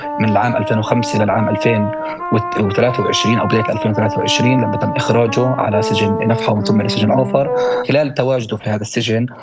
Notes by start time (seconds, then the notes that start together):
0.00 D4
0.45 D#4
0.84 D4
1.31 D#4
2.18 F4
2.62 G4
2.86 F4
3.72 D#4
3.92 D4
5.25 C#4
5.68 A3
6.58 G3
7.42 B3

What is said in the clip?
من العام 2005 للعام 2023 أو بداية 2023 لما تم إخراجه على سجن نفحة ومن ثم لسجن أوفر. خلال تواجده في هذا السجن